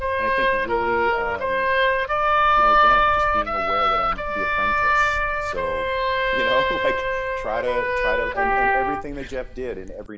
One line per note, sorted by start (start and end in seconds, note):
0.00 0.68 C5
0.68 1.38 A#4
1.39 2.08 C5
2.08 3.45 D5
3.45 4.15 E5
4.17 5.56 D5
5.56 7.65 C5
7.66 8.35 B4
8.35 9.05 G4